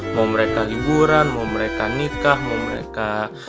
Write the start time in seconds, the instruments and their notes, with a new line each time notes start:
0.00 cello C#4, viola E4, violin A4 E5
0.67 viola B3, cello D#4, violin F#4 F#5
1.37 cello E4, viola E4, violin B4 G5
2.07 cello B3, viola D4, violin F#5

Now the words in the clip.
Mau mereka liburan mau mereka nikah mau mereka